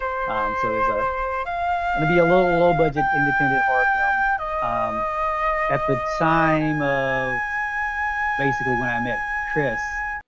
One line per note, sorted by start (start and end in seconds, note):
0.00 1.45 C5
1.45 2.91 F5
2.95 4.38 G5
4.38 6.57 D#5
6.59 10.21 G#5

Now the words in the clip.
Um, so it was a going to be a little low budget independent horror film. Um, at the time of basically when I met Chris,